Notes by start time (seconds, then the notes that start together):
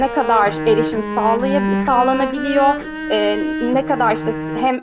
0.02 A#3
0.46 D#3
0.94 G#3
1.40 G3
1.87 C4
2.34 D4
2.83 D#4
3.73 D#3